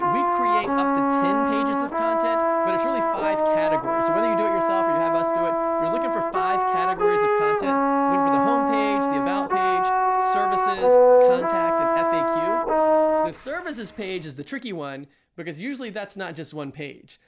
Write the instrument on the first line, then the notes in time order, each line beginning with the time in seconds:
trombone
0.00 F4
0.65 C#4
1.91 E4
3.20 D#4
3.83 E4
6.33 F#4
6.99 G#4
7.61 C#4
9.50 F#4
10.79 B3
11.40 E4
12.68 D#4